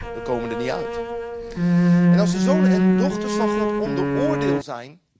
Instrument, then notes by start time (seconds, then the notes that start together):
cello
0.01 A#3
1.56 F3
2.33 F#3
3.09 G#3
3.85 C#3